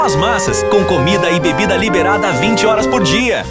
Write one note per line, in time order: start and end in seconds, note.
0.00 0.45 G3
0.00 0.92 G4
0.00 0.49 C#5
0.00 0.48 A#5
0.48 0.93 G#3
0.48 1.62 C5
0.48 1.39 G#5
0.93 1.39 F3
0.93 1.40 F4
1.39 1.85 C4
1.39 1.85 E4
1.39 1.86 G5
1.62 1.85 A#4
1.85 2.30 D4
1.85 2.29 F4
1.85 2.31 A4
1.85 2.76 F5
2.29 2.75 B3
2.29 2.75 D4
2.29 3.21 G4
2.76 3.21 C4
2.76 2.98 E5
3.00 3.21 D5